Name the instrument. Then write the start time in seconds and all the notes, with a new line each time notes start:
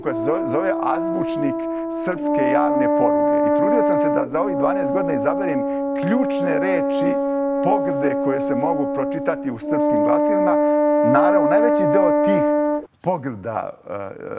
horn
0.00 E4
2.14 D4
4.30 C#4
9.61 D4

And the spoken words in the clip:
koja se zove, zove Azbučnik srpske javne poruge. I trudio sam se da za ovih 12 godina izaberem ključne reči pogrde koje se mogu pročitati u srpskim glasilima. Naravno, najveći deo tih pogrda, e, e,